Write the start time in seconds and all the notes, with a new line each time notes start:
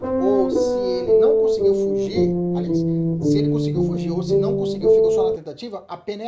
0.01 C4
0.54 B3
1.06 A3
1.58 G3
2.15 F3
2.66 E3
3.21 D3
3.74 F3
4.27 G3
4.83 A3